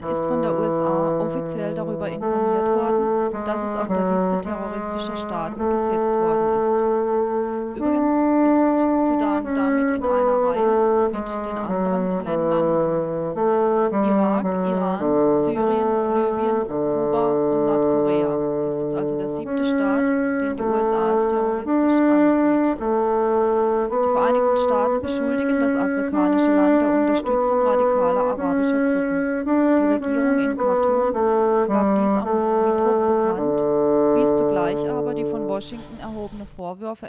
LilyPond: \new Staff \with { instrumentName = "bassoon" } { \time 4/4 \tempo 4 = 54 e2 a4 gis8 fis8 | gis4 a2 d'4~ | d'8 cis'8 b8 a8 gis8 fis8 e4 | a8 g8 fis8 d8 a4 d4~ |
d4. cis'4 a4 d'8~ | d'8 a4 b4 cis'4 d'8~ | d'8 b4 cis'4 d'8 cis'8 b8 | a8 g8 a4 d2 | }